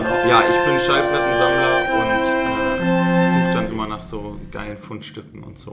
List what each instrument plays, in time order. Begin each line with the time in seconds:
0.00 cello F4, saxophone F4, clarinet C5, violin A5
0.92 cello A#3, clarinet D5, violin G5
1.85 cello C4, saxophone E4, clarinet C5
2.77 cello F3, saxophone C4, violin A5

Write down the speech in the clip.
immer noch. Ja, ich bin Schallplattensammler und äh, suche dann immer nach so geilen Fundstücken und so.